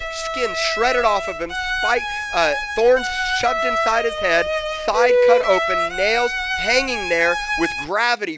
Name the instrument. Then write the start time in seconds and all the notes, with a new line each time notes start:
violin
0.00 E5
1.49 F#5
1.95 G#5
2.96 F#5
3.44 E5
3.93 D#5
4.94 B4
5.43 E5
5.89 F#5
6.87 G#5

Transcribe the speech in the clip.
skin shredded off of him, spike, uh, thorns shoved inside his head, side cut open, nails hanging there with gravity